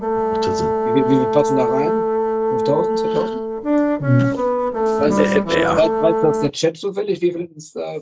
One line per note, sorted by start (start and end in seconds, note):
0.00 3.61 A3
3.63 3.99 D4
4.01 4.35 C#4
4.35 4.71 B3
4.73 5.08 A3
5.08 5.44 G3
5.44 5.79 E3
5.79 6.50 A3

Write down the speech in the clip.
Macht ja Sinn. Wie, wie, wie viel passen da rein? 5000, 2000? Weiß, Nee, das der Chat, weiß, weiß das der Chat zufällig, wie viel ins äh,